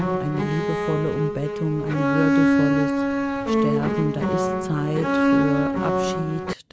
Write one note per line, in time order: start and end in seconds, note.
0.00 0.38 F#3
0.38 1.92 G#3
1.93 3.46 C#4
3.46 3.84 A3
3.86 4.21 G#3
4.21 4.98 F#3
5.01 5.74 C#4
5.74 6.51 F#3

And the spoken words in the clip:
eine liebevolle Umbettung, ein würdevolles Sterben. Da ist Zeit für Abschied.